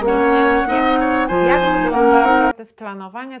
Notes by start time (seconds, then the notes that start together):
0.00 A#3 C#4 F#5
0.07 C#5
0.66 C4 D#4 D#5
1.00 C#5
1.26 F3 F4 C5 G#5
1.61 D#4
1.89 A#3 C#4 A#4 F#5
2.22 C4 D#4